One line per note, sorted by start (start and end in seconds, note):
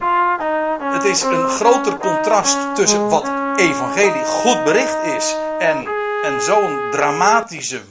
0.00 0.39 F4
0.39 0.80 D#4
0.80 1.20 C#4
1.21 1.60 C4
1.60 2.00 C#4
2.00 2.41 D#4
2.43 2.83 C#4
2.84 3.21 G#3
3.21 4.02 C#4
4.03 5.84 D#4
5.85 7.43 G#4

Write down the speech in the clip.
Het is een groter contrast tussen wat evangelie goed bericht is en, en zo'n dramatische